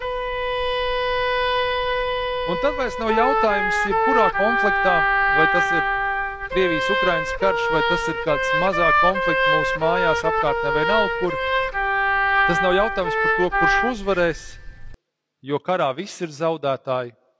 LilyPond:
\new Staff \with { instrumentName = "oboe" } { \time 4/4 \tempo 4 = 138 b'1~ | b'2. a'4 | gis'4 a'4 g'2~ | g'2. c''4~ |
c''4 ais'2 c''4 | d''4 c''4. ais'4 a'8 | ais'2 c''4 g'4~ | g'2 a'4 g'4 | }